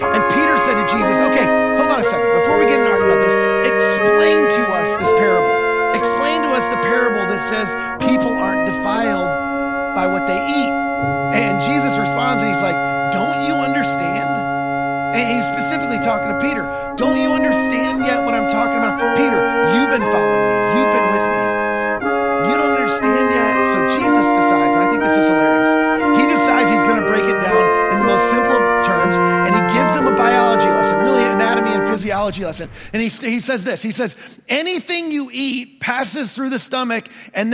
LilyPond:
<<
  \new Staff \with { instrumentName = "trumpet" } { \time 4/4 \tempo 4 = 60 cis''4 dis''4 f''4 dis''4~ | dis''4 f''4 cis''2 | dis''4 f''2.~ | f''1~ |
f''4 dis''4 f''4 g''4 | gis''2 f''4 dis''4 | f''4 g''4 f''4 dis''4 | d''4 c''4 ais'2 | }
  \new Staff \with { instrumentName = "trumpet" } { \time 4/4 gis'2 cis''2~ | cis''4 c''4 ais'2 | gis'1~ | gis'1~ |
gis'2. ais'4 | c''2 gis'4 c''4 | ais'2.~ ais'8 c''8~ | c''8 ais'4 a'4. g'4 | }
  \new Staff \with { instrumentName = "trombone" } { \time 4/4 f'4 dis'4 ais'2 | gis'4 f'2 fis'4 | dis'4 cis'2.~ | cis'1~ |
cis'4 dis'4 cis'2 | dis'2 cis'4 gis'8 g'8 | f'4 dis'4 f'4 g'8 f'8~ | f'4.~ f'16 dis'16 d'2 | }
  \new Staff \with { instrumentName = "tuba" } { \time 4/4 cis'4 c'4 ais8 gis8 g4 | gis4 a4 ais2 | c'4 cis'2 cis4~ | cis1 |
cis'4 c'4 cis'4 ais4 | gis2 cis'4 c'4 | d'4 dis'4 d'4 g8 a8 | ais4 f4 g2 | }
>>